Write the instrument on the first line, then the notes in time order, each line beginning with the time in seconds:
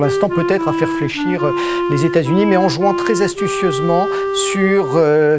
clarinet
0.00 G4
0.27 F4
0.54 E4
1.13 D4
1.36 F4
2.22 E4
2.77 F4
3.35 G4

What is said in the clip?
l'instant peut-être à faire fléchir les États-Unis, mais en jouant très astucieusement sur euh,